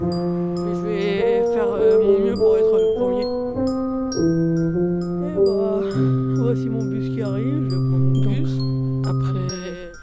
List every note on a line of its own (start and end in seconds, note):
0.00 1.17 F3
1.17 1.76 A#3
1.77 2.03 A3
2.03 2.33 G3
2.38 2.95 A3
2.95 3.55 B3
3.55 4.15 C4
4.17 4.73 E3
4.73 5.32 F3
5.35 5.94 G3
5.94 9.50 C3